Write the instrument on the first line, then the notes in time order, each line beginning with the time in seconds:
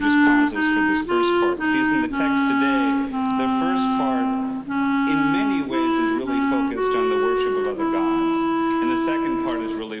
clarinet
0.00 D4
0.52 D#4
1.05 F4
1.57 D#4
2.08 C#4
3.09 C4
4.66 C#4
5.68 E4
6.21 C#4
6.73 F#4
7.74 E4